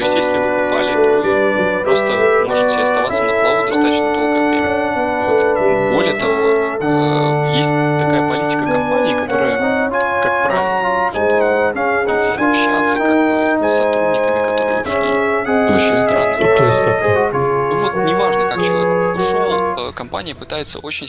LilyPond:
<<
  \new Staff \with { instrumentName = "trumpet" } { \time 4/4 \tempo 4 = 97 b'2 d''4 e''4 | d''4 e''4 fis''2~ | fis''4 e''2 fis''4~ | fis''2 gis''4 fis''4 |
gis''4 ais''4 gis''8 fis''8 f''8 fis''8 | gis''4 g''4 gis''2 | e''4 fis''4 e''4 dis''4 | cis''1 | }
  \new Staff \with { instrumentName = "horn" } { \time 4/4 fis'2 b'2~ | b'4 a'2. | b'2 a'2~ | a'2 b'4 cis''4~ |
cis''2 c''4 gis'4 | ais'2 c''2 | gis'4 dis''4. cis''4 c''8 | gis'4 ais'4 b'4 ais'4 | }
  \new Staff \with { instrumentName = "trombone" } { \time 4/4 d'2. g'4 | fis'4 e'4 d'2~ | d'2 cis'4 d'4~ | d'2. cis'8 dis'8 |
f'4 fis'8 f'8 dis'4 cis'8 dis'8 | f'4 dis'2. | cis'4 gis'4. a'4 gis'16 fis'16 | f'4 fis'4 gis'4 fis'8 f'8 | }
  \new Staff \with { instrumentName = "tuba" } { \time 4/4 b4. a8 g8 fis8 g8 a8 | b4 cis'4 d'4. cis'8 | b8 a8 g4 a4 d4~ | d4 d'4 b4 ais8 c'8 |
cis'4 fis4 gis4 cis'4 | d'4 dis'4 gis2 | cis'4 c'4 cis'8 a8 fis8 gis8 | cis4 fis4 f4 fis4 | }
>>